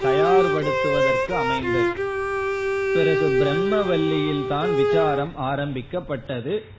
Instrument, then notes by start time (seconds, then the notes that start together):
violin
0.00 G4
0.62 C5
1.29 A#4
1.62 F4
1.96 G4
4.60 G#4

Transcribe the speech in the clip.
தயார்படுத்துவதற்கு அமைந்தது. பிறகு பிரம்மவல்லியில் தான் விசாரம் ஆரம்பிக்கப்பட்டது.